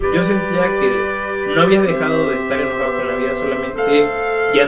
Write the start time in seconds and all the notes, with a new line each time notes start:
0.00 G3 G4 B4 D5
1.84 C4 C5 E5
2.79 B3
3.74 A3 A4 F5